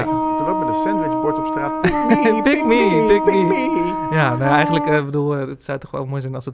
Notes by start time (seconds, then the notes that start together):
0.00 D#4
1.87 D4
2.53 D#4
4.39 D4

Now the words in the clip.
echt... Ze loopt met een sandwichbord op straat. Pick me, Pick pick, me, me, pick me. Ja, nou ja, eigenlijk, eh bedoel, eh, het zou toch wel mooi zijn als het